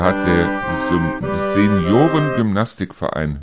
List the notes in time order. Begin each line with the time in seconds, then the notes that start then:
0.00 G3 D4 G4 B4
0.60 C3 D#4 C5
1.20 G3 G4 B4 D5
1.82 C4 C5 D#5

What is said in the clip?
hat der Seniorengymnastikverein